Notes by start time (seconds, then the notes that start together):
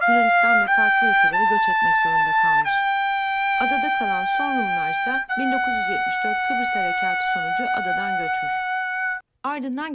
0.00 F5
0.67 G5
1.32 A5
2.64 G5
5.28 F#5